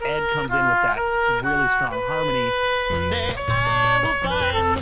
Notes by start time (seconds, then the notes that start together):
0.00 A#4
0.49 F4
0.95 A#4
1.43 F#4
1.91 B4
3.35 C#5
4.29 B4
4.53 A4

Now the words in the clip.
Ed comes in with that really strong harmony. Someday I will find the